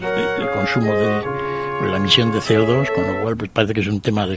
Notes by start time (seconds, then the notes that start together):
0.00 F#3 A#4 C#5 F#5
0.40 C#4 G#4 F5
0.82 G#3 C5 D#5
1.02 F#4
1.21 C#3 F4 G#4 C#5
2.44 C#4 G#4 C#5 E5
2.68 B3
2.85 A3 A4
3.06 B3